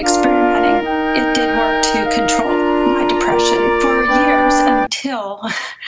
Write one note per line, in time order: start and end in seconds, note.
0.00 0.81 D4
0.00 0.83 F4
0.00 3.27 A#4
0.00 0.81 F5
0.81 2.43 D#4
0.81 2.44 D#4
0.81 2.05 G5
2.05 2.41 F5
2.41 3.24 D4
2.41 4.06 F4
2.41 4.03 A#5
3.28 4.05 A#3
3.28 4.87 D5
4.05 4.86 B3
4.05 4.87 D4
4.05 4.87 G5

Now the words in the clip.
experimenting, it did work to control my depression for years until